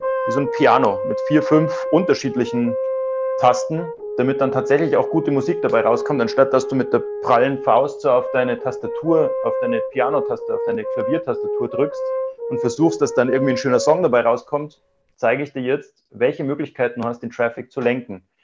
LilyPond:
\new Staff \with { instrumentName = "horn" } { \time 4/4 \tempo 4 = 136 c''4 ais'4 c''2~ | c''4 gis'8 ais'8 c''2~ | c''8 ais'8 gis'2.~ | gis'1~ |
gis'2~ gis'8 c''4 gis'8 | ais'8 c''2 gis'4 ais'8~ | ais'8 c''4 gis'4 cis''8 c''4 | ais'4 gis'8 ais'8 c''4 cis''4 | }